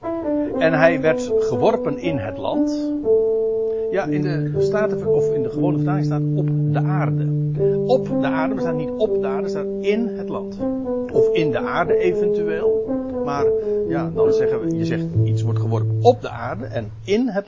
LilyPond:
\new Staff \with { instrumentName = "tuba" } { \time 4/4 \tempo 4 = 119 e'8 d'8 c'4 b8 a8 b4 | cis'4 d'4 a2 | d4 g4 a4 d4~ | d2. g4 |
c'4 b4 g2~ | g4 c'8 b8 a4 b8 a8 | gis4 a8 c'8 b8 a8 gis8 e8 | a4 e4 a,2 | }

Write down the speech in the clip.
En hij werd geworpen in het land. Ja, in de, staten, of in de gewone vertaling staat op de aarde. Op de aarde, maar staat niet op de aarde, staat in het land. Of in de aarde eventueel. Maar ja, dan zeggen we, je zegt iets wordt geworpen op de aarde en in het